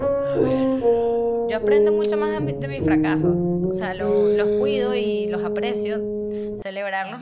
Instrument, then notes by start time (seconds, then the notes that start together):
tuba
0.00 C#4
0.41 C4
0.81 A#3
1.61 G#3
2.38 C#3
2.80 D#3
3.22 F3
3.61 F#3
3.99 G#3